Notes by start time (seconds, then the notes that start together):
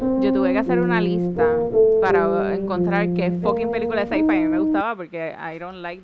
0.00 C4
0.66 F3
1.36 A#3
1.72 A3
2.07 G3
2.74 F3
3.43 A#3
4.11 D#4